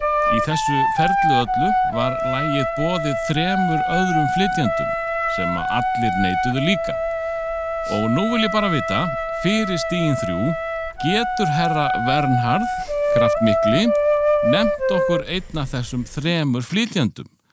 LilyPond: \new Staff \with { instrumentName = "flute" } { \time 4/4 \tempo 4 = 126 d''4 a''4 g''4 fis''4 | e''2. fis''4~ | fis''4.~ fis''16 e''2 fis''16~ | fis''4.~ fis''16 e''2~ e''16~ |
e''1~ | e''2. fis''4~ | fis''2. d''4 | e''4 d''2 c''4 | }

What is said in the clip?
Í þessu ferlu öllu var lægið bóðið þremur öðrum flytjandum sem að allir neituðu líka. Og nú vil ég bara vita, fyrir stígin þrjú, getur herra Vernharð, kraftmikli, nefnt okkur einna þessum þremur flytjandum